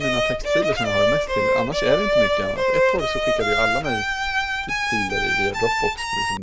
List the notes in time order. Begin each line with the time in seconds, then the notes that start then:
0.00 D#5
0.44 D5
0.63 D#5
0.75 F5
0.84 D5
1.27 C5
1.72 D5
2.56 C5
2.99 D#5
3.40 F5
3.84 G5
4.68 G#5
5.09 G5
5.53 A5
5.97 A#5